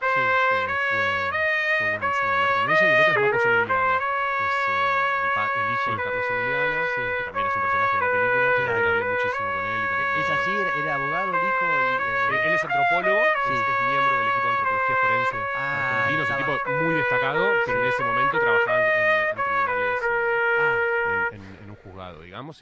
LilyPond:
\new Staff \with { instrumentName = "trumpet" } { \time 4/4 \tempo 4 = 90 c''4 cis''4 dis''4 cis''4 | dis''8. gis'16 ais'8 c''8 cis''2~ | cis''4 b'2 cis''4 | b'4 ais'8 b'8 cis''2~ |
cis''4 c''4 cis''8 dis''8 f''8 dis''8 | cis''2 c''4 cis''4~ | cis''4 b'4 ais'8 b'8 cis''8 ais'8 | dis''4 cis''8 b'8 ais'2 | }